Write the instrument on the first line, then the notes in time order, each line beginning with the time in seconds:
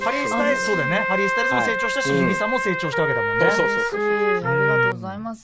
trumpet
0.00 C5
2.92 A#4
3.92 G#4
4.44 A#4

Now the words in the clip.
ハリー・スタイルズ、そうだよね。ハリー・スタイルズも成長したし、はい日比さんも成長したわけだもんね。そうそうそうそう嬉しいありがとうございます。